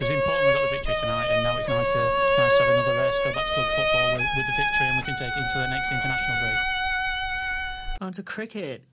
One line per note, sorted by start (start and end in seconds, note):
0.00 0.84 C#5
0.85 1.67 D#5
1.67 3.34 C#5
3.34 4.17 D#5
4.18 5.02 G#5
5.04 7.98 F#5